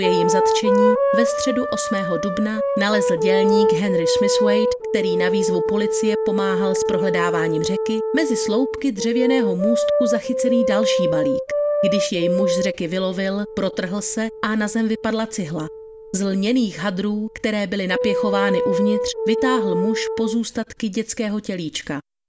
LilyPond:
\new Staff \with { instrumentName = "horn" } { \time 4/4 \tempo 4 = 94 a'4 b'8 cis''8 d''2 | cis''8 b'8 a'4 b'4. a'8~ | a'1~ | a'2 ais'4 d''4 |
c''2 d''4 c''4 | a'1~ | a'1 | b'2 a'2 | }